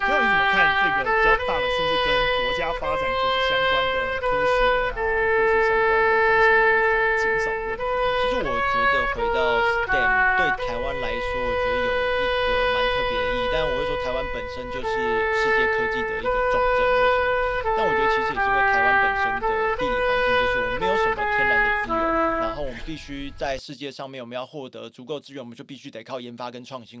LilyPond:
\new Staff \with { instrumentName = "oboe" } { \time 4/4 \tempo 4 = 85 g'4. a'8 b'2 | c''2 b'4 a'4~ | a'2. b'4 | cis''4 ais'4 fis'4 b'4~ |
b'1~ | b'4 a'2 b'4~ | b'4 a'4 g'4. a'8 | b'4. a'8 gis'4 e'4 | }